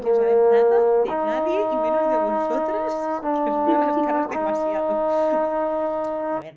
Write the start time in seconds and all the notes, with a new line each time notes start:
0.00 A#3
1.08 D#4
3.21 D4
4.32 D#4